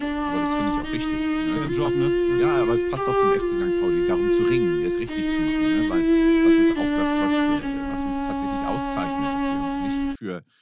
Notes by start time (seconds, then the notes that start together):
0.00 D4
0.84 D#4
1.68 F4
2.96 G4
3.38 F4
5.09 D#4
5.92 E4
6.75 D4
7.62 C#4